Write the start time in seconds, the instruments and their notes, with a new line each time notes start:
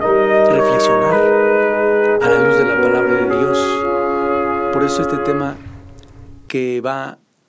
0.00 tuba G3, trombone D#4, horn A#4, trumpet D#5
0.57 trumpet C#5
1.10 tuba G#3, trumpet B4
1.69 horn G#4
2.20 tuba A#3, trombone C#4, trumpet A#4
2.74 tuba B3, horn F#4
3.28 tuba C#4, trumpet G#4
3.82 horn F4